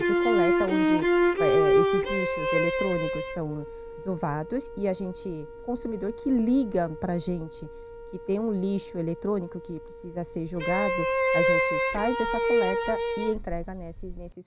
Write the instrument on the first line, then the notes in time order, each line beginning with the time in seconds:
violin
0.00 F4
0.69 D#4
1.01 F4
1.35 G4
2.04 C5
3.38 A#4
10.60 C5
11.98 A#4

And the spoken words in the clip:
de coleta onde esses lixos eletrônicos são desovados e a gente, consumidor que liga para a gente que tem um lixo eletrônico que precisa ser jogado, a gente faz essa coleta e entrega nesses, nesses